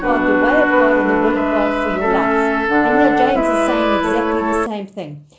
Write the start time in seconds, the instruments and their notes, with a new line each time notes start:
0.00 bassoon B2, clarinet D4, oboe F#4, flute B4
0.70 bassoon B3
1.02 bassoon A3
1.34 bassoon G#3, oboe B4, flute E5
2.00 bassoon A3, clarinet C#4, oboe A4
2.67 bassoon D3, clarinet D4, flute F#5
3.33 bassoon G#3, clarinet E4, oboe B4, flute E5
3.67 flute D5
4.01 bassoon A3, flute C#5
4.36 oboe A4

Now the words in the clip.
God, the way of God, and the will of God for your life. And here James is saying exactly the same thing.